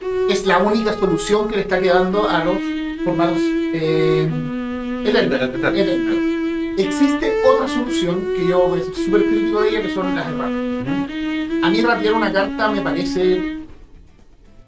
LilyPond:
\new Staff \with { instrumentName = "viola" } { \time 4/4 \tempo 4 = 141 fis'4 gis'2. | fis'4 dis'2 e'4~ | e'4 fis'4 b2~ | b4 e'2. |
d'4 a'4 d'8 e'8 fis'4~ | fis'4 e'4. fis'16 e'16 dis'8 cis'8 | b4. cis'8 dis'4 e'4 | dis'4 cis'2 dis'4 | }